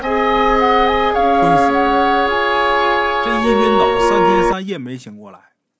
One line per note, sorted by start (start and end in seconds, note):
0.00 1.13 C4
0.00 3.42 G#4
0.00 1.13 D#5
0.00 0.58 G#5
0.59 0.87 F#5
0.87 1.14 G#5
1.13 2.27 C#4
1.13 4.53 C#5
1.13 1.71 F5
1.72 2.28 F#5
2.27 3.40 F4
2.27 3.42 G#5
3.42 4.53 A#3
3.42 3.97 F#4
3.42 4.53 A#5
3.97 4.53 F4